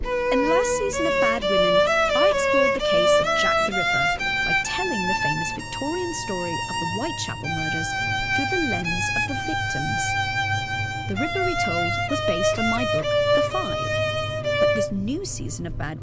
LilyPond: \new Staff \with { instrumentName = "violin" } { \time 4/4 \tempo 4 = 129 b'2 cis''4 d''4 | e''8 d''8 cis''4 d''4 e''4 | f''4 g''4 a''2 | ais''1 |
g''2. gis''4 | g''1 | f''2 dis''4 f''8 dis''8 | d''4 dis''2 d''4 | }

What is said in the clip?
In the last season of Bad Women, I explored the case of Jack the Ripper by telling the famous Victorian story of the Whitechapel murders through the lens of the victims. The Ripper Retold was based on my book, The Five, but this new season of Bad